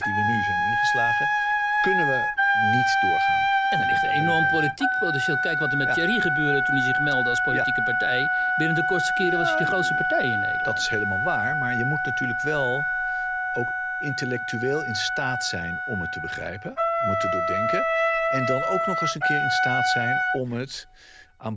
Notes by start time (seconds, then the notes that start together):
0.00 G#5
2.36 G5
4.79 F#5
16.76 E5
19.21 F#5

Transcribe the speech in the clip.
die we nu zijn ingeslagen, kunnen we niet doorgaan. En er ligt een enorm politiek potentieel. Kijk wat er met Ja. Thierry gebeurde toen hij zich meldde als politieke partij. Binnen de kortste keren was hij de grootste partij in Nederland. Dat is helemaal waar, maar je moet natuurlijk wel ook intellectueel in staat zijn om het te begrijpen, om het te doordenken. En dan ook nog eens een keer in staat zijn om het aan